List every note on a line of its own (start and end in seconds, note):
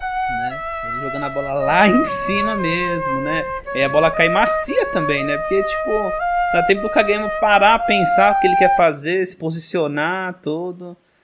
0.00 0.49 F#5
0.49 1.53 E5
1.58 2.07 D#5
2.07 2.58 C#5
2.58 3.61 C5
3.65 4.13 C#5
4.13 4.65 D#5
4.67 5.16 C#5
5.16 6.19 D#5
6.19 6.71 F5
6.73 7.76 D#5
7.78 8.28 F5
8.28 8.79 G5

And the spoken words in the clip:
Né? Ele jogando a bola lá em cima mesmo, né? E a bola cai macia também, né? Porque, tipo, dá tempo do Kageyama parar, pensar o que ele quer fazer, se posicionar todo,